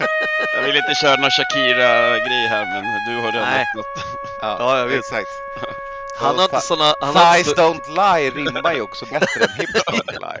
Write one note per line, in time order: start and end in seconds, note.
0.00 0.75 D#5
0.77 1.50 F#5
1.50 2.25 D#5
2.25 2.62 G#5
2.62 2.81 F#5
2.82 3.74 G#5
3.74 9.37 C#5